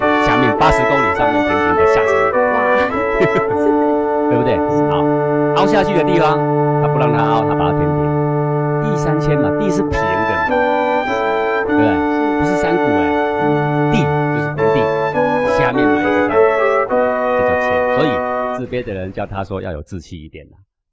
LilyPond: <<
  \new Staff \with { instrumentName = "trumpet" } { \time 4/4 \tempo 4 = 103 d''4 e''4 fis''4 e''4 | d''4 e''4 fis''2~ | fis''1~ | fis''1~ |
fis''4 a''4 g''2 | fis''1~ | fis''4 a''4 gis''4 fis''4 | e''4 dis''2. | }
  \new Staff \with { instrumentName = "horn" } { \time 4/4 a'2~ a'8 d''8 cis''4 | b'4 a'2.~ | a'1~ | a'1~ |
a'2 b'4 a'4~ | a'1~ | a'4 cis''4 b'4 a'8 b'8 | cis''4 b'2. | }
  \new Staff \with { instrumentName = "trombone" } { \time 4/4 fis'4 e'4 d'8 a'4 g'8 | fis'4 e'4 d'2~ | d'1~ | d'1~ |
d'4 e'4 d'4 e'4 | d'1~ | d'4 e'4 d'8 e'8 fis'8 gis'8 | a'8 g'8 fis'2. | }
  \new Staff \with { instrumentName = "tuba" } { \time 4/4 d'4 cis'4 d'4 a4 | b4 cis'4 d'2 | d1~ | d1 |
d'4 cis'4 b4 cis'4 | d'2. d4~ | d4 a4 b8 cis'8 d'4 | a4 b2. | }
>>